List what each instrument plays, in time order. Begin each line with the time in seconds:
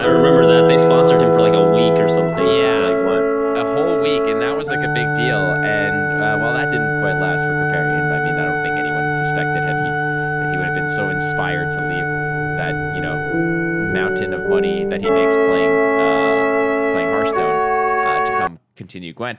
0.00 tuba E3, trombone B3, horn G#4, trumpet E5
2.36 tuba A3, trombone C#4, horn A4
4.63 tuba D3, trombone D4, trumpet F#5
13.30 tuba E3
13.90 tuba F#3
14.43 tuba G3
15.01 tuba A3, trombone C#4, trumpet E5
17.32 trombone F#4, trumpet C#5